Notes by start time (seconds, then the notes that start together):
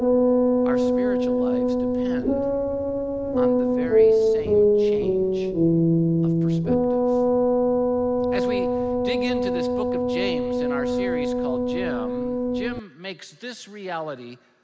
0.00 B3
2.26 C#4
3.33 B3
3.89 A3
4.45 G#3
5.01 F#3
5.53 E3
6.67 B3